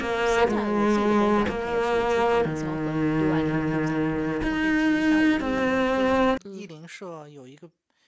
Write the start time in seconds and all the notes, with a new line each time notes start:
0.00 A#3
0.47 G#3
1.48 A#3
2.45 D#3
4.42 D#4
5.40 C4